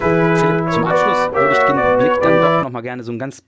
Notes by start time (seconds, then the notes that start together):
0.00 E3 E4 G#4 B4
0.66 A#4 C#5
0.85 B3 F#4 B4 D5
1.33 A#3 G4 C#5 E5
1.51 F#4
1.76 B3 B4 D5
1.98 C#5
2.20 E3 G4 D5
2.41 E4